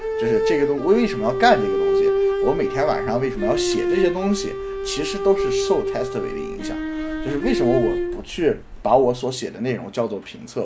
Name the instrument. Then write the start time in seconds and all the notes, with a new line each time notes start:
viola
0.00 A4
0.77 G4
3.37 F4
4.18 G4
6.58 D#4
7.39 F4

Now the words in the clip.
就是这个东，我为什么要干这个东西？我每天晚上为什么要写这些东西？其实都是受 Testway 的影响。就是为什么我不去把我所写的内容叫做评测？